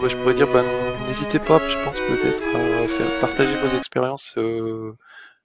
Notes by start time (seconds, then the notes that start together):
0.00 B2 F#4 B4 D#5
0.45 B3
0.93 G#3 G#4 D#5
1.44 C#4 C#5 E5
1.91 D#4 F#4 B4 F#5
2.18 A4
2.39 E4 G#4 G#5
2.85 A#3 C#5 F#5
3.34 C4 D#4 D#5
3.60 C#4